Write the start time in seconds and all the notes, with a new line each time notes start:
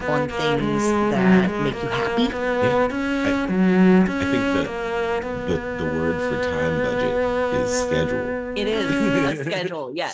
0.00 B3
0.29 A#3
0.60 G#3
1.15 F#3
1.46 G#3
1.72 A#3
2.32 B3
2.90 C#4
3.48 F#3
4.06 C#4
4.65 A#3
5.22 B3
8.73 C#4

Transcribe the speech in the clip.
on things that make you happy? Yeah. I I think the the the word for time budget is schedule. It is a schedule, yes.